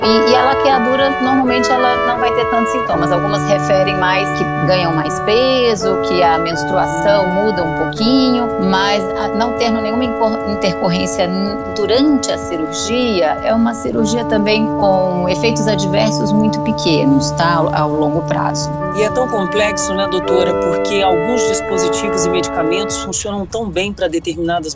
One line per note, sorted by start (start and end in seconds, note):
0.00 0.70 A3
0.00 0.71 E4
0.00 1.43 A4
0.00 0.71 C#5
0.70 1.42 F#3
0.70 1.43 F#4
0.70 1.43 D5
1.42 2.14 G#3
1.42 2.89 E4
1.42 2.16 B4
1.42 1.77 E5
1.77 2.13 D5
2.16 2.88 A3
2.16 20.23 A4
2.16 2.88 C#5
2.89 5.05 D3
2.89 5.80 F#4
2.89 5.78 D5
5.05 5.77 F#3
5.78 6.50 A3
5.78 6.51 C#4
5.78 6.51 E5
6.51 6.89 D3
6.51 7.94 D4
6.51 7.96 F#5
6.89 7.21 E3
7.21 7.57 F#3
7.59 7.94 D3
7.94 13.91 A3
7.94 13.91 C#4
7.94 13.92 E5
13.91 18.80 D3
13.91 21.67 D4
13.91 18.79 F#5
18.79 20.22 F#3
18.79 20.23 D5
20.22 20.94 G3
20.22 20.97 B4
20.22 23.12 E5
20.97 23.15 A3
20.97 23.14 A4
21.67 23.11 C#4